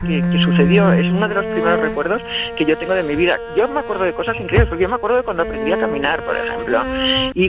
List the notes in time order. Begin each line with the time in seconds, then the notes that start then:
0.01 F3
1.31 A3
1.94 A#3
5.38 A3
6.06 A#3
6.69 C4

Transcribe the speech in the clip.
que, que, sucedió. Es uno de los primeros recuerdos que yo tengo de mi vida. Yo me acuerdo de cosas increíbles, porque yo me acuerdo de cuando aprendí a caminar, por ejemplo, y